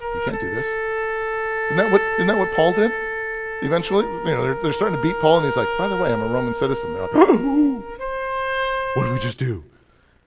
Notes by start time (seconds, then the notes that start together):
0.00 A#4
0.31 A4
3.98 A#4
7.98 C5